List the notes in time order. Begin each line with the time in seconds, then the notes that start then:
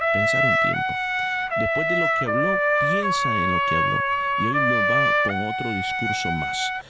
0.00 E5
0.73 F#5
1.50 E5
2.26 D5
3.02 C#5
4.53 D5
5.29 F#5